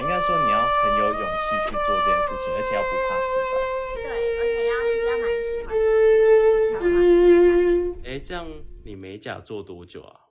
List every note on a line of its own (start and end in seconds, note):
0.00 1.12 D5
1.12 1.68 D#5
1.73 2.27 D5
2.27 3.96 C5
3.96 5.66 A#4
5.69 6.80 A4
6.80 7.93 F4